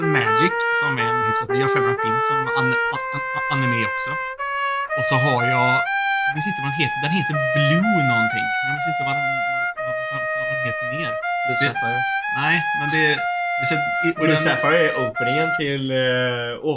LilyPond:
\new Staff \with { instrumentName = "trumpet" } { \time 4/4 \tempo 4 = 123 g'8 a'8 ais'4 a'4 g'4 | a'4 ais'4 c''2~ | c''4 cis''4 dis''4 f''4 | g''4 gis''2 dis''4 |
f''4 fis''4 f''2 | dis''2. f''4 | g''4 gis''2 f''4~ | f''4 dis''2 f''4 | }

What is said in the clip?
and Magic, som är en hyfsat ny. Den finns som an, an, an, anime också. Och så har jag, jag minns inte vad den heter, den heter Blue någonting. Men jag minns inte vad den, vad, vad, vad, vad den heter mer. Blue Det- Sapphire. Nej, men det... det är så, i- Blue den- Sapphire är openingen till, eh, åh